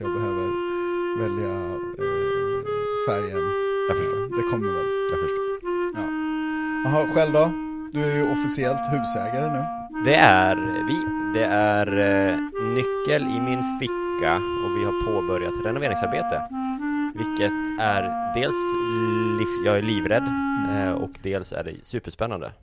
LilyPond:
\new Staff \with { instrumentName = "clarinet" } { \time 4/4 \tempo 4 = 91 f'2. g'4 | gis'4 g'4. f'8 g'4~ | g'8 f'8 dis'2. | d'4 ais2 dis'4~ |
dis'2 d'4 g'4 | c'4 f'2. | ais4 c'8 d'8 dis'4 ais4 | f'2 dis'8 cis'4. | }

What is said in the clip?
jag behöver välja eh, färgen. Jag förstår, Eh, Det kommer väl. jag förstår. Jaha, själv då? Du är ju officiellt husägare nu. Det är vi. Det är eh, nyckel i min ficka och vi har påbörjat renoveringsarbete. Vilket är dels, liv, jag är livrädd eh, och dels är det superspännande.